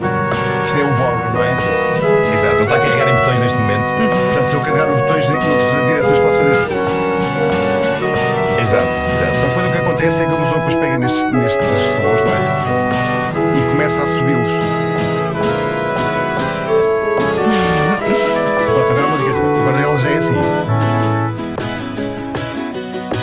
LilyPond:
<<
  \new Staff \with { instrumentName = "trumpet" } { \time 4/4 \tempo 4 = 90 cis''2 dis''4 e''4 | fis''8 e''8 dis''2 cis''4 | dis''4 f''4 fis''2 | dis''8 e''8 dis''2 gis''4~ |
gis''8 fis''8 e''2 dis''4 | e''2. b'4~ | b'4 cis''4 d''4 e''8 d''8 | cis''4 b'2 a'4 | }
  \new Staff \with { instrumentName = "horn" } { \time 4/4 ais'2 b'2 | cis''4 b'2 cis''4 | b'2 ais'4 cis''4 | ais'4 b'2.~ |
b'4 cis''2 b'4~ | b'1~ | b'4 a'2 b'4~ | b'8 a'4. gis'4 e'4 | }
  \new Staff \with { instrumentName = "trombone" } { \time 4/4 fis'2. gis'4 | fis'1~ | fis'4 gis'4 cis'2 | fis'2. e'4~ |
e'8 fis'8 gis'4 fis'2 | gis'2. e'4~ | e'2 fis'4 e'4~ | e'8 fis'16 g'16 fis'4 e'8 d'8 cis'4 | }
  \new Staff \with { instrumentName = "tuba" } { \time 4/4 fis2 b8 ais8 gis4 | ais4 b2 ais4 | b4 gis4 fis4 ais4 | fis4 b4 b,4 e4 |
e'8 dis'8 cis'8 b8 a8 fis8 b4 | e2. gis4~ | gis4 a8 gis8 fis4 gis4 | a4 d4 e4 a,4 | }
>>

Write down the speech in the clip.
Isto é o borrow, não é? Exato, ele está a carregar em botões neste momento. Portanto, se eu carregar os botões em noutras direções posso fazer. Exato, exato. Só que depois o que acontece é que uma pessoa depois pega nestes, nestes sons, não é? E começa a subi-los. Pronto, agora a música é Agora ela já é assim.